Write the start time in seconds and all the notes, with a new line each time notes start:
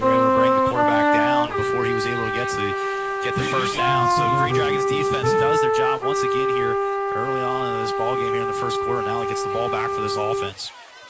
0.00 C4
0.74 D4
1.50 G4
3.77 F4
4.49 G4
5.22 A4
6.01 G4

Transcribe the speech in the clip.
were able to bring the quarterback down before he was able to get to the get the first down. So Green Dragons defense does their job once again here early on in this ball game here in the first quarter. Now it gets the ball back for this offense.